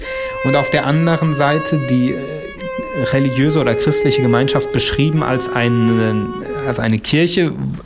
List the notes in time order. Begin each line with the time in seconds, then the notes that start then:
0.02 C5
0.85 C#5
2.58 C5
3.43 G#4
5.15 F#4
6.43 G#4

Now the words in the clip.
Und auf der anderen Seite die äh, religiöse oder christliche Gemeinschaft beschrieben als eine, als eine Kirche,